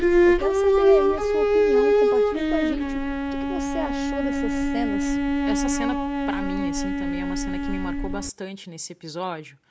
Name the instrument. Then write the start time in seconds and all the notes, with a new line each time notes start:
viola
0.00 F4
0.40 G4
1.17 G#4
2.35 D#4
2.79 C#4